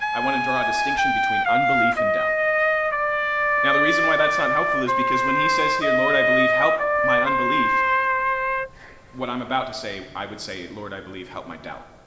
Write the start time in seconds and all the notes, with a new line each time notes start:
0.00 G#5
0.97 G5
1.45 F5
1.95 D#5
2.91 D5
4.87 C5
5.81 D#5
6.79 D5
7.25 C5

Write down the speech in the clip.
I want to draw a distinction between unbelief and doubt. Now, the reason why that's not helpful is because when he says here, Lord, I believe, help my unbelief, what I'm about to say, I would say, Lord, I believe, help my doubt.